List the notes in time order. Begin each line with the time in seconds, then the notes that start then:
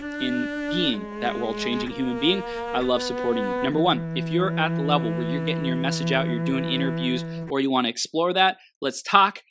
0.00 D4
0.93 G#3
1.87 A#3
2.82 B3
3.72 E3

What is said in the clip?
in being that world changing human being, I love supporting you. Number one, if you're at the level where you're getting your message out, you're doing interviews, or you want to explore that, let's talk.